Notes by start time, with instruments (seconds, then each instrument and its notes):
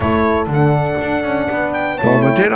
0.00 double bass A3, horn E4 A4, trumpet C#5
0.46 double bass D3, horn D4
0.53 trumpet F#5
1.00 double bass D4
1.23 double bass C#4
1.49 double bass B3, horn B4
1.73 trumpet G5
1.96 double bass A3, horn E4 C#5, trumpet A5
2.22 trumpet G5